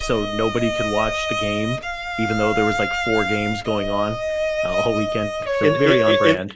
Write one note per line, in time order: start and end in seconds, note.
0.00 1.80 D#5
1.82 3.64 F5
3.64 5.45 D#5
5.45 6.36 C#5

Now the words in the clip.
So nobody could watch the game, even though there was like four games going on uh, all weekend. So in, very in, on brand.